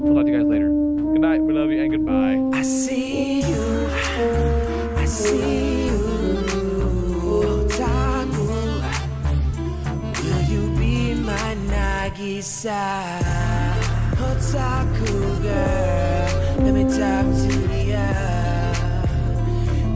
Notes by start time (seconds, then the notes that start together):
0.00 D4
1.03 D#4
2.07 C4
3.14 C#4
4.16 A#3
5.17 G#3
6.21 F#3
7.26 G#3
8.27 C#3
15.51 C#4
16.55 C4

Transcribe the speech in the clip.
We'll talk to you guys later. Good night. We love you and goodbye. I see you, I see you, otaku. Will you be my Nagisa? Otaku girl, let me talk to earth.